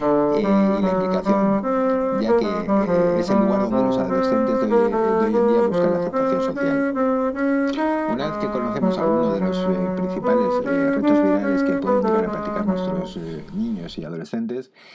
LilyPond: \new Staff \with { instrumentName = "bassoon" } { \time 4/4 \tempo 4 = 147 d4 g4 fis4 g4 | c'4. ais8 gis8 g8 f4 | g4 c4 c'4. ais8 | a4 ais4 f4 c'4 |
cis'4 c'4 cis'4 dis'4 | gis4. fis8 e4 fis4~ | fis4 b4 cis'4 d'4 | cis'4 b8 a8 gis4 fis4 | }